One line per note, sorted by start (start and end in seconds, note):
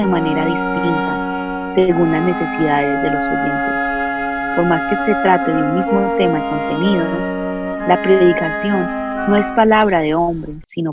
0.00 1.87 F#3
0.00 1.88 C#4
0.00 1.88 A#4
0.00 2.80 F#5
1.87 2.81 G#3
1.87 2.82 C4
1.87 5.86 G#4
2.80 4.92 C#3
2.80 8.68 C#4
2.80 6.78 F5
4.95 5.39 C#4
5.39 5.85 C4
5.85 6.32 A#3
5.85 7.76 A#4
6.33 6.80 G#3
6.79 7.75 F#3
6.79 9.61 D#5
7.77 9.64 G#3
7.77 9.15 G#4
8.68 9.61 C4
9.15 9.62 F#4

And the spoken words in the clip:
de manera distinta según las necesidades de los oyentes. Por más que se trate de un mismo tema y contenido, la predicación no es palabra de hombre, sino